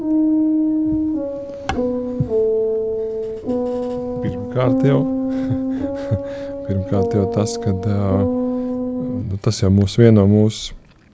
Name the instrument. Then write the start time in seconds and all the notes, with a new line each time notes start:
tuba
0.00 D#4
1.13 C#4
1.74 B3
2.27 A3
3.46 B3
4.63 C4
5.80 C#4
6.93 A#3
8.09 B3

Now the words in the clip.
Pirmkārt jau, pirmkārt jau tas, ka nu, tas jau mūs vieno mūsu